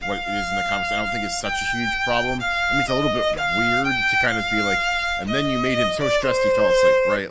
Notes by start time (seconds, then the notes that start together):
0.01 F5
1.43 G5
2.40 F5
2.87 D#5
3.37 F5
3.84 G5
4.27 F5
5.27 D#5
6.00 D5
6.22 C5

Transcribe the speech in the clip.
what it is in the comics. I don't think it's such a huge problem. I mean, it's a little bit Yeah. weird to kind of be like, and then you made him so stressed he fell asleep, right?